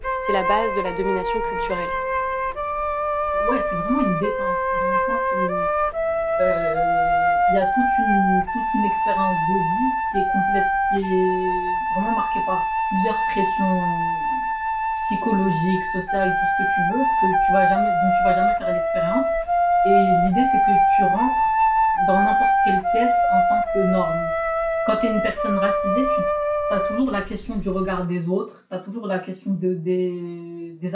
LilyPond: \new Staff \with { instrumentName = "flute" } { \time 4/4 \tempo 4 = 71 c''4 ais'4 c''4 d''4~ | d''4 c''4. d''8 e''4 | f''4 g''4 a''2 | g''4 a''2.~ |
a''2. g''4 | a''8 g''8 f''4 e''4 f''4 | g''4 a''4 g''4 f''4 | e''2 d''2 | }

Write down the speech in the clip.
c'est la base de la domination culturelle. Ouais, c'est vraiment une détente, dans le sens où euh, il y a toute une, toute une expérience de vie qui est complète, qui est vraiment marquée par plusieurs pressions psychologiques, sociales, tout ce que tu veux, que tu vas jamais, dont tu vas jamais faire l'expérience. Et l'idée, c'est que tu rentres dans n'importe quelle pièce en tant que norme quand tu es une personne racisée, tu as toujours la question du regard des autres, tu as toujours la question de, des,